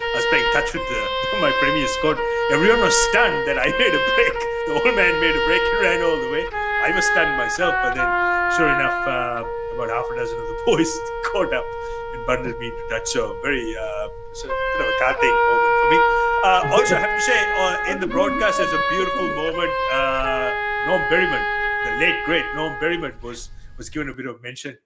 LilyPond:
\new Staff \with { instrumentName = "oboe" } { \time 4/4 \tempo 4 = 83 ais'4 c''2 ais'4~ | ais'4 c''4 ais'2~ | ais'4 gis'4. fis'8 f'4~ | f'4 ais'2.~ |
ais'1 | c''4 ais'2 gis'4~ | gis'4 cis''2 c''4 | gis'1 | }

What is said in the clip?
I was playing touch with the, my premier squad. Everyone was stunned that I made a break. The old man made a break and ran all the way. I was stunned myself, but then, sure enough, uh, about half a dozen of the boys caught up and bundled me into touch. So very, uh, it's a bit of a Karthik moment for me. Uh, also, I have to say, uh, in the broadcast, there's a beautiful moment. Uh, Norm Berryman, the late great Norm Berryman, was was given a bit of mention.